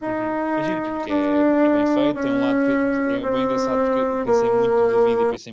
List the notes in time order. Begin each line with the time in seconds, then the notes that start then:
0.00 D#4
1.08 D4
2.14 C#4
3.22 C4
4.26 A#3